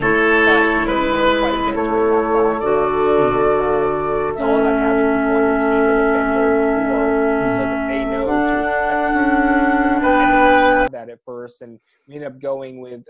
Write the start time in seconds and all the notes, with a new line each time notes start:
0.00 A3 E4 A4 C#5
0.86 G#3 B4
1.73 A3 A4 C#5
2.59 D3 F#4 D5
4.34 A3 C#4 E5
8.24 D4 F#5
9.13 C#4
10.01 B3 B4 G5